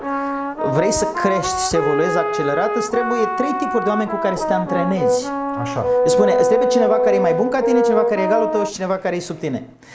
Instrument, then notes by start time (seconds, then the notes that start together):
trombone
0.00 C#4
0.56 D#4
1.14 F4
1.42 F#4
1.73 G#4
2.92 F#4
4.07 E4
4.38 D#4
4.66 C#4
4.95 B3
5.21 C#4
5.79 B3
7.59 A#3
8.14 D#4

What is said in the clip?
vrei să crești, să evoluezi accelerat, îți trebuie trei tipuri de oameni cu care să te antrenezi. Așa. Îți spune, îți trebuie cineva care e mai bun ca tine, cineva care e egalul tău și cineva care e sub tine.